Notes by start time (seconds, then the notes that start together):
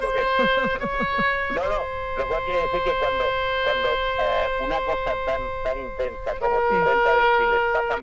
0.00 C5
0.79 C#5
1.61 C5
6.41 A#4